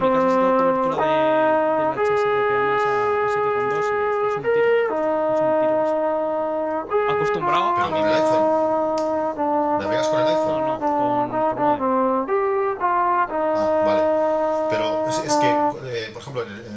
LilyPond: \new Staff \with { instrumentName = "trombone" } { \time 4/4 \tempo 4 = 122 c'2 dis'2 | gis'1~ | gis'4 ais'4 dis'2~ | dis'2 gis'4 f'4 |
dis'2. d'4 | dis'2 d'4 dis'8 d'8 | c'4 g'4 f'4 dis'4~ | dis'2. d'4 | }